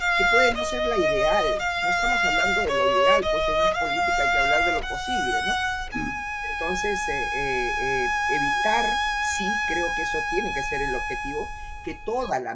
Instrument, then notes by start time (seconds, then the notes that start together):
violin
0.00 F5
0.55 D#5
1.59 F5
2.68 C#5
3.22 D#5
3.74 F5
4.82 F#5
5.91 G#5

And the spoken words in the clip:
que puede no ser la ideal. No estamos hablando de lo ideal, pues en una política hay que hablar de lo posible, ¿no? Mm. Entonces, eh, evitar, sí, creo que eso tiene que ser el objetivo, que toda la